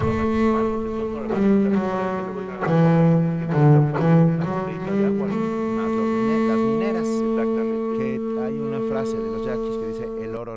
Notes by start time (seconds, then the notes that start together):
0.00 A3
1.32 G3
1.74 F#3
2.66 E3
3.52 D3
3.99 E3
4.44 F#3
4.85 G3
5.31 A3